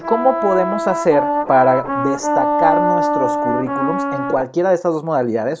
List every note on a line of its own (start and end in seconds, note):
0.00 1.09 E4
1.09 1.46 D4
1.47 1.84 E4
1.86 2.21 C#4
2.21 3.65 D4
3.65 4.38 C#4